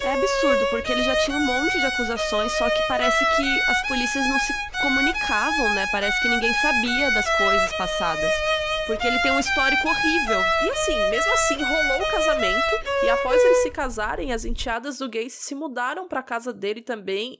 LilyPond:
\new Staff \with { instrumentName = "violin" } { \time 4/4 \tempo 4 = 140 cis''2 dis''4 fis''4~ | fis''4 dis''2 e''4 | fis''4 gis''2 fis''4 | gis''2 fis''4 gis''4 |
fis''4 e''4 dis''2~ | dis''4 f''4 g''4 gis''4 | e''4 dis''4 e''4 fis''4 | dis''4 e''4 cis''4 b'4 | }